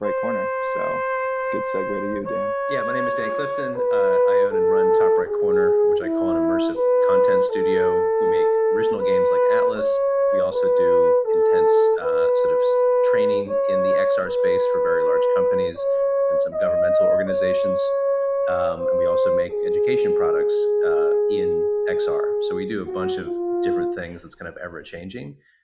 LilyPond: \new Staff \with { instrumentName = "horn" } { \time 4/4 \tempo 4 = 80 c''2. cis''4~ | cis''4 b'4 a'4 gis'4 | e'4 b'4 a'2 | b'4 cis''4 b'4 a'4 |
b'2 cis''4 b'4~ | b'4 cis''4 dis''4 cis''4~ | cis''4 c''4 gis'2~ | gis'2~ gis'8 fis'8 f'4 | }